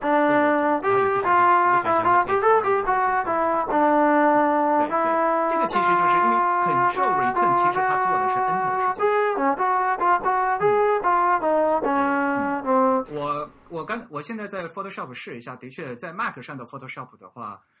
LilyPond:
\new Staff \with { instrumentName = "trombone" } { \time 4/4 \tempo 4 = 147 d'2 g'4 f'4~ | f'8 e'8 f'8 g'8 a'8 g'8 fis'4 | e'4 d'2. | e'2 f'2~ |
f'4 fis'4 f'4 fis'4~ | fis'2 gis'4 cis'8 fis'8~ | fis'8 f'8 fis'4 gis'4 f'4 | dis'4 cis'2 c'4 | }